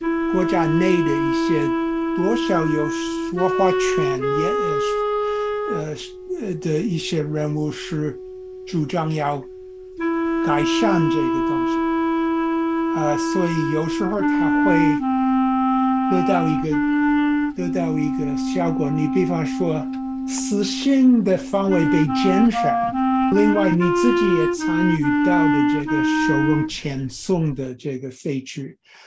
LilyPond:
\new Staff \with { instrumentName = "clarinet" } { \time 4/4 \tempo 4 = 72 e'1 | fis'4 gis'2 fis'4~ | fis'1 | e'1~ |
e'4 d'4 c'2 | d'4 c'2.~ | c'2 d'8 c'8 ais8 c'8 | d'16 dis'16 f'4 dis'8 d'4 dis'4 | }